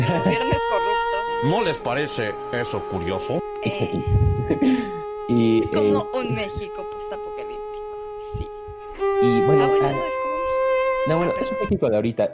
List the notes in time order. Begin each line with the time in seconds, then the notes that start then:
0.00 A#4
1.79 G#4
8.99 G4
9.91 C5